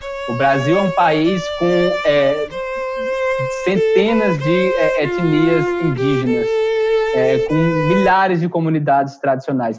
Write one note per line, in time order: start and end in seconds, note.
0.01 1.24 C#5
1.24 2.49 D5
2.50 3.74 C5
3.74 4.05 A4
4.06 4.38 B4
4.39 5.02 C5
5.02 5.95 F4
5.96 6.26 G4
6.26 7.48 A4
7.48 8.11 B4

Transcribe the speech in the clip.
O Brasil é um país com é, centenas de é, etnias indígenas, é, com milhares de comunidades tradicionais.